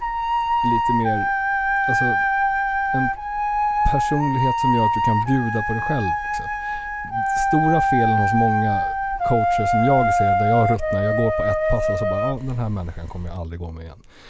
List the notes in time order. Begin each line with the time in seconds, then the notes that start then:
0.00 A#5
1.04 G5
3.15 G#5
4.19 A#5
5.25 G#5
7.09 G5
9.19 F5
10.78 D#5